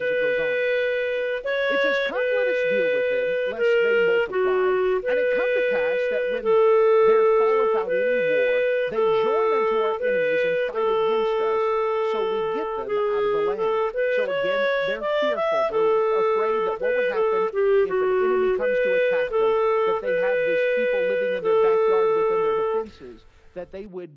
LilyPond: \new Staff \with { instrumentName = "clarinet" } { \time 4/4 \tempo 4 = 84 b'2 cis''4 b'4~ | b'4 ais'4 fis'4 b'4~ | b'4 a'2 b'4~ | b'8 a'4. b'4 a'4~ |
a'2 gis'4 a'8 b'8 | cis''4 d''8 e''8 a'4. b'8 | a'8 g'8 fis'4 b'4 a'4 | b'2 a'2 | }